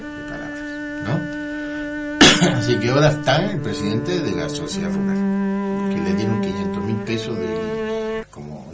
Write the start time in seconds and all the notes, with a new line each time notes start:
0.00 D4
3.55 D3
4.71 G3
7.06 A3